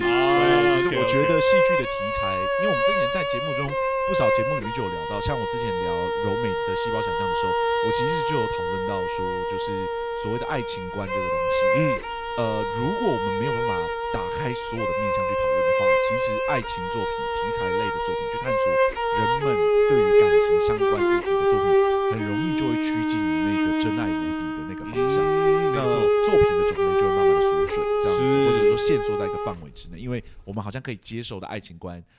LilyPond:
\new Staff \with { instrumentName = "violin" } { \time 4/4 \tempo 4 = 65 f'4 c''4 cis''2 | c''4 ais'2.~ | ais'1 | c''4 ais'2. |
c''2 ais'2 | c''8 ais'8 gis'4. g'16 f'16 g'4 | dis'2. g'4 | gis'4 g'4 gis'2 | }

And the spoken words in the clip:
啊、对，就是我觉得戏剧的题材因为我们之前在节目中不少节目里面就有聊到，像我之前聊柔美的细胞小将的时候，我其实就有讨论到说，就是所谓的爱情观这个东西。嗯，呃，如果我们没有办法。打开所有的面向去讨论的话，其实爱情作品、题材类的作品，去探索人们对于感情相关议题的作品，很容易就会趋近于那个真爱无敌的那个方向。嗯，没错，作品的种类就会慢慢的缩水，这样子，或者说限缩在一个范围之内，因为我们好像可以接受的爱情观